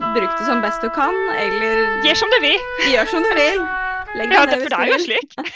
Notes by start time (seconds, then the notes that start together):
0.00 E4
1.03 A4
2.55 B4
3.04 A4
3.54 F#4
4.06 G#4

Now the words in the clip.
bruk det som best du kan, eller Gjør som du vil. Gjør som du vil. Legg deg ja, ned for det er jo slik.